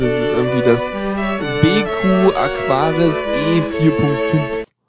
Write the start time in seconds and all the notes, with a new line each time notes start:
0.00 D4 F#4 A4 D5
0.45 B3 B4
0.91 G3 G4
1.16 C#5 E5
1.38 D3 A4 D5 F#5
1.84 A3 C#5 E5
2.12 G4
2.31 A#3 F#4 F#5
2.55 E5
2.77 B3 B4 D5
3.02 A3
3.24 G#3 E4
3.70 A3 A4 C#5